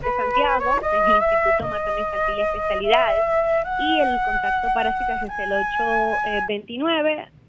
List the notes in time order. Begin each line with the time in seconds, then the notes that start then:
0.02 B4
0.59 C#5
0.81 D#5
1.20 E5
1.61 D#5
2.83 E5
3.63 F#5
5.28 G#5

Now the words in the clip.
de Santiago, en el Instituto Materno Infantil y Especialidades, y el contacto para citas es el 829